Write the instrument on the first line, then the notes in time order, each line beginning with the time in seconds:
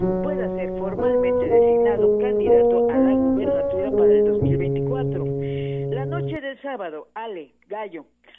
tuba
0.00 F#3
0.98 B3
1.49 A#3
1.96 G#3
2.45 A#3
2.92 C4
3.43 C#4
3.91 G#3
4.40 C#3